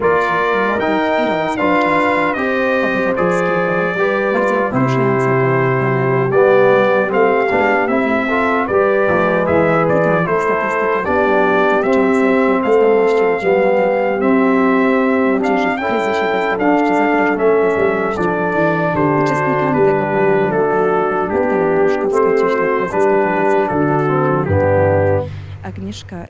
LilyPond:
<<
  \new Staff \with { instrumentName = "trumpet" } { \time 4/4 \tempo 4 = 76 d''4 g''4 f''4 dis''4 | d''2 c''2 | d''4 f''4 e''4 d''4 | e''8 d''8 c''4 d''4 e''4 |
f''2 e''4. f''8 | g''4 f''4 e''4 d''4 | c''4 b'4 a'4 g'4 | c''4 b'4 a'4 g'4 | }
  \new Staff \with { instrumentName = "horn" } { \time 4/4 ais'2 b'4 c''4~ | c''4 b'4 g'2~ | g'2~ g'8 a'8 b'4~ | b'4 a'4 g'2 |
a'4 g'2. | a'1 | g'8 fis'8 g'4 fis'4 g'4~ | g'8 fis'8 g'4 fis'4 d'4 | }
  \new Staff \with { instrumentName = "trombone" } { \time 4/4 f'4 dis'4 f'4 g'4 | gis'4 g'8 f'8 e'2 | b4 c'8 d'8 e'8 f'8 g'4 | gis'4 e'4 d'4 c'4~ |
c'4 b4 c'4. d'8 | e'4 d'4 cis'4 d'4~ | d'1 | c'4 d'4. c'8 b4 | }
  \new Staff \with { instrumentName = "tuba" } { \time 4/4 ais4 dis'4 d'4 c'4 | f4 g4 c2 | g4 a8 b8 c'4 g8 f8 | e4 a4 b4 c'4 |
a4 g4 c'2 | cis'4 d'4 a8 g8 f8 e8 | d4 g4 a4 b4 | a4 g4 d4 g,4 | }
>>